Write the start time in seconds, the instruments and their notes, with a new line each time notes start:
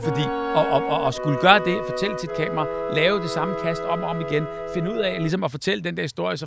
0.00 bassoon A#3, clarinet C#4, oboe C#5, flute F#5
1.10 bassoon B3, clarinet F#4, oboe B4, flute D#5
2.23 bassoon E3, clarinet G#4, flute E5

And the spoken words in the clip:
Fordi at, at, at, at skulle gøre det, fortælle til et kamera, lave det samme kast om og om igen, finde ud af ligesom at fortælle den der historie, så